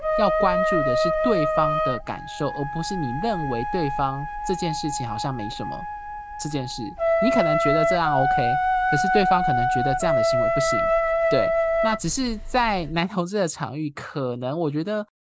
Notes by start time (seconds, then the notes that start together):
0.00 D#5
1.99 G#5
6.98 E5
8.02 F#5
10.00 E5